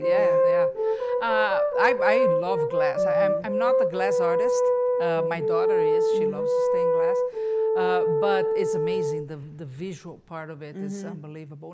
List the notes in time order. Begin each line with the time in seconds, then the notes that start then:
0.00 C5
0.75 A4
0.98 B4
1.26 C5
1.48 D5
1.72 B4
1.96 C5
2.46 A#4
2.69 C5
2.93 D5
3.44 C5
3.91 B4
5.37 A4
6.34 B4
7.33 A4